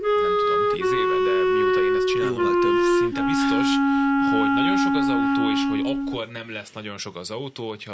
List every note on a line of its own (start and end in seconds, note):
0.00 0.77 G#4
0.78 2.31 F#4
2.35 3.10 F4
3.10 6.18 C#4